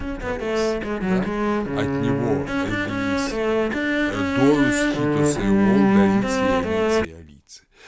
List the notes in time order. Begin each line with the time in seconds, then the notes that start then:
0.00 C#4
0.21 B3
0.39 A3
0.83 G#3
1.01 F#3
1.25 G#3
1.65 C#3
2.47 C#4
2.69 D4
2.89 C#4
3.30 A3
3.73 D4
4.13 C#4
4.54 D4
4.94 D3
5.40 G3
6.22 C4
6.63 A3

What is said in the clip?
Эллос, да? от него родились Дорус, Хитос, Эол, Дарицы, Ионицы и Алицы.